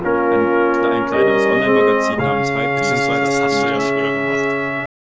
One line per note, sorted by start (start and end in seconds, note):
0.00 1.12 A#3
0.00 1.63 C#4
0.00 1.07 F4
0.00 1.11 A#4
1.07 1.61 A#4
1.07 2.19 D#5
1.14 1.63 G3
1.63 2.17 G#3
1.63 2.17 C4
1.63 4.86 G#4
2.18 4.86 C#3
2.18 4.86 C#4
2.18 3.78 F5
3.78 4.86 E5